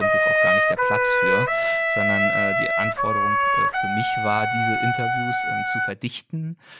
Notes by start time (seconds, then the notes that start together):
0.00 D#5
0.77 B4
1.47 E5
2.96 C#5
3.72 F#5